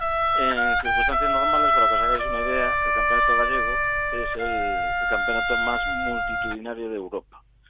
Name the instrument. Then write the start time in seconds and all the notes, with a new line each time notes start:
oboe
0.00 E5
0.55 F5
0.84 G5
1.12 E5
2.18 D5
4.38 F5